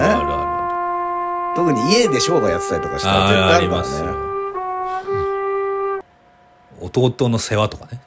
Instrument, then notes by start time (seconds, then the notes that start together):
trombone
0.00 F4
2.04 G4
4.53 F#4
5.04 G4